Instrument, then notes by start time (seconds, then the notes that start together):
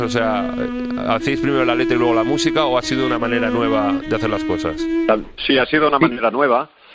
viola
0.00 B3
1.20 E4
2.82 D#4
3.19 B3
3.59 C#4
4.01 D#4
4.77 E4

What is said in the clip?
O sea, eh, ¿hacéis primero la letra y luego la música? ¿O ha sido una manera nueva de hacer las cosas? Sí, ha sido una Sí. manera nueva.